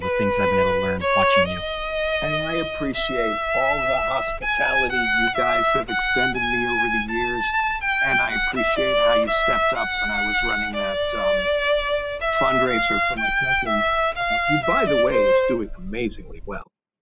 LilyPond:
\new Staff \with { instrumentName = "violin" } { \time 4/4 \tempo 4 = 123 b'2 cis''4 dis''4~ | dis''2 e''2~ | e''4 gis''4 fis''4 e''4 | fis''4 gis''4. a''4. |
g''4 fis''8 e''8 d''4 e''4 | fis''2 d''2~ | d''4 e''4 f''4 g''4 | e''4 f''4 e''8 d''8 c''4 | }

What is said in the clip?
the things I've been able to learn watching you. And I appreciate all the hospitality you guys have extended me over the years. And I appreciate how you stepped up when I was running that um, fundraiser for my cousin, uh, who, by the way, is doing amazingly well.